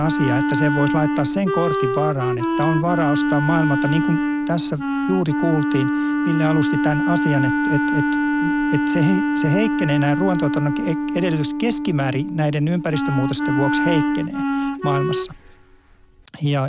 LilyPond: \new Staff \with { instrumentName = "clarinet" } { \time 4/4 \tempo 4 = 126 d'2. g'4~ | g'8 fis'8 e'4 d'2~ | d'2 cis'4 d'4~ | d'1~ |
d'1~ | d'1~ | d'2. cis'4 | d'2 cis'4 fis'4 | }